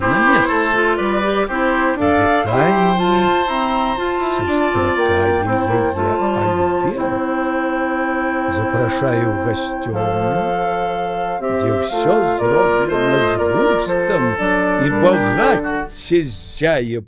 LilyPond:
<<
  \new Staff \with { instrumentName = "flute" } { \time 4/4 \tempo 4 = 121 c''2 d''4 c''4 | f''4 g''4 a''4 ais''4 | a''2 g''2 | a''2 g''2~ |
g''1 | f''2. e''4 | f''4 d''4 dis''4 d''4 | c''4 d''4 ais'4 a'4 | }
  \new Staff \with { instrumentName = "oboe" } { \time 4/4 g'4 a'4 b'4 g'4 | d''4 c''2.~ | c''4 d''2 c''4~ | c''1~ |
c''1~ | c''1~ | c''4 ais'4 c''4 ais'4 | a'2~ a'8 g'4 fis'8 | }
  \new Staff \with { instrumentName = "clarinet" } { \time 4/4 e'4. f'4 g'8 e'4 | a'4 g'4 f'4 c'4 | f'2. e'4 | f'2 e'2~ |
e'1 | a'2. g'4 | f'1~ | f'4 d'2. | }
  \new Staff \with { instrumentName = "bassoon" } { \time 4/4 c'8 b8 a4 g4 c'4 | d'4 e'4 f'4 e'4 | f'8 e'8 d'8 c'8 ais4 c'8 ais8 | a8 g8 f4 c'2~ |
c'1 | f2. c'4 | a4 ais4 a4 ais4 | f4 fis4 g4 d4 | }
>>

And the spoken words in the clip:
на месцы. У вітальні сустракае яе альберт. Запрашае ў гасцёўню дзе ўсё зроблена з густам і багацце зяе